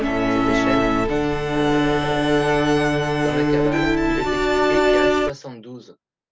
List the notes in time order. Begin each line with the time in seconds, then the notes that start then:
0.00 A2 C#4 A4 E5
1.08 D3 D4 F#5
3.71 E4 G5
3.96 A5
4.22 D4 F#4 D5